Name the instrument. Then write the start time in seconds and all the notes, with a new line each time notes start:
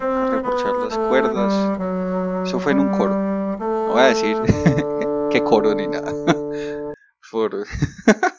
bassoon
0.00 C4
0.42 B3
0.90 A3
1.34 G3
1.78 F#3
2.68 G3
3.58 A3
4.49 D3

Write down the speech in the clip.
a reforzar las cuerdas. Eso fue en un coro. No voy a decir qué coro ni nada. Por